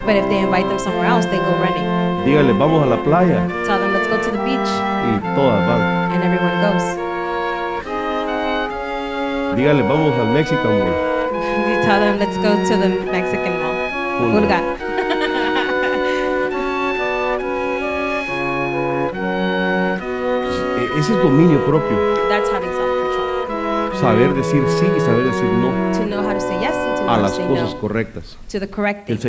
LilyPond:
<<
  \new Staff \with { instrumentName = "oboe" } { \time 4/4 \tempo 4 = 69 c''1 | d''4 e''4 f''4 c''4 | cis''4 dis''8 fis''8 f''4 fis''4~ | fis''4 gis''4 ais''4 gis''4~ |
gis''4 fis''2 a''4 | gis''2 fis''4 dis''4~ | dis''4 e''4 dis''4 e''8 dis''8 | cis''2 b'2 | }
  \new Staff \with { instrumentName = "saxophone" } { \time 4/4 e'4 f'2.~ | f'4 g'4 a'2 | ais'4 gis'2 ais'4 | b'2 ais'4 dis''4 |
cis''8 b'8 ais'4 b'4 cis''8 d''8 | b'8 d''8 cis''8 b'8 ais'4 fis'4 | b'1~ | b'4 ais'4 fis'2 | }
  \new Staff \with { instrumentName = "horn" } { \time 4/4 g4 a8 g8 a8 ais8 c'8 a8 | ais2 c'4 f'4~ | f'4 dis'4 cis'2 | dis'4 f'4 fis'2 |
f'4 fis'2.~ | fis'4 f'4 cis'4 b4 | fis'4 gis'4 fis'4 e'8 fis'8 | gis'4 fis'8 e'8 d'2 | }
  \new Staff \with { instrumentName = "cello" } { \time 4/4 c4 f8 e8 f8 g8 a8 f8 | ais8 a8 g4 f2 | ais4 c'4 cis'4 ais4 | b8 ais8 gis4 fis4 b4 |
cis'4 dis'4 d'4 cis'8 b8 | cis'4 cis4 fis4 b8 cis'8 | b8 ais8 gis8 ais8 b8 ais8 gis8 fis8 | e4 fis4 b,2 | }
>>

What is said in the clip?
But if they invite them somewhere else, they go running. Dígale, vamos a la playa. Tell them, let's go to the beach, Y todas van. and everyone goes. Dígale, vamos al Mexican Mall. you tell them, let's go to the Mexican mall. Pulga. Pulga. Entonces, e- ese es dominio propio. That's having self-control. Saber decir sí y saber decir no To know how to say yes and to know a how to las say no cosas correctas. to the correct el things.